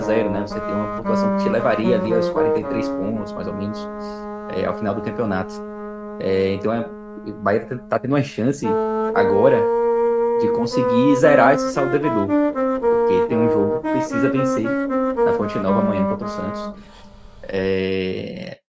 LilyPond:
\new Staff \with { instrumentName = "bassoon" } { \time 4/4 \tempo 4 = 115 gis,4 gis4 g4 gis8 fis8 | f8 dis8 cis4 gis2~ | gis1~ | gis1~ |
gis8 a4 ais2~ ais8~ | ais8 b4 c'4 f'8 e'8 d'8 | c'8 ais4 dis4 dis'8 cis'8 c'8 | cis'8 c'8 ais8 gis8 g4 gis4 | }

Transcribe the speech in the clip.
0 né? Você tem uma pontuação que te levaria ali aos 43 pontos, mais ou menos, é, ao final do campeonato. É, então, é, Bahia está tendo uma chance agora de conseguir zerar esse saldo devedor, porque tem um jogo que precisa vencer na Fonte Nova amanhã contra o Santos. É,